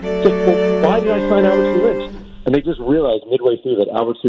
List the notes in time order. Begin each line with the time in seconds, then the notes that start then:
0.00 F#3 A3 A4 D5
1.05 G3 D4 C5